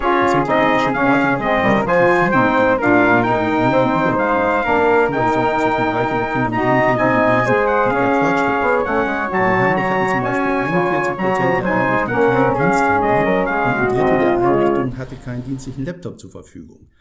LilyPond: <<
  \new Staff \with { instrumentName = "trumpet" } { \time 4/4 \tempo 4 = 129 cis''4 dis''4 f''4 dis''4 | gis''4 g''4 f''4 g''4~ | g''4 f''2 g''4~ | g''2 ais''4 gis''4~ |
gis''8 fis''8 f''2 fis''4 | a''4 ais''4 gis''2 | ais''4 gis''4 fis''4 f''4 | dis''4 f''4 dis''4 cis''4 | }
  \new Staff \with { instrumentName = "flute" } { \time 4/4 gis'2.~ gis'8 ais'8 | c''2 ais'2 | c''2 ais'2~ | ais'2 dis''2 |
c''4 cis''2.~ | cis''1~ | cis''4 c''4 ais'4 gis'4~ | gis'8 ais'8 gis'8 fis'4 f'4. | }
  \new Staff \with { instrumentName = "saxophone" } { \time 4/4 f'4 dis'4 cis'4 c'4 | f'4 dis'4 f'4 dis'4~ | dis'2 d'4 dis'4~ | dis'2 fis'4 dis'4 |
gis'2. cis'4 | fis'2. f'4 | fis'4 dis'4 cis'2~ | cis'2 c'4 gis4 | }
  \new Staff \with { instrumentName = "bassoon" } { \time 4/4 cis'4 c'4 cis'4 gis8 g8 | f4 c'4 d'4 dis'4 | c'4 gis4 ais4 dis4~ | dis2 dis'4 c'4 |
gis4 cis'4. b8 a8 gis8 | fis2 cis'4 cis4 | fis8 f8 fis8 gis8 ais8 c'8 cis'4 | gis8 fis8 gis4 gis,4 cis4 | }
>>